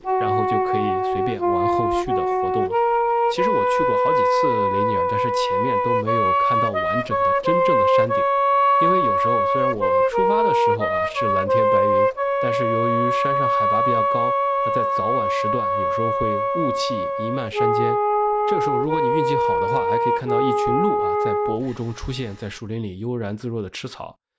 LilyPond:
\new Staff \with { instrumentName = "saxophone" } { \time 4/4 \tempo 4 = 89 fis'2 f'4 fis'4 | ais'4 b'2.~ | b'4 cis''4 dis''8 cis''8 c''4 | cis''2~ cis''8 c''8 ais'4 |
dis''8 cis''8 c''4 cis''2~ | cis''1~ | cis''2 gis'2 | ais'2 gis'2 | }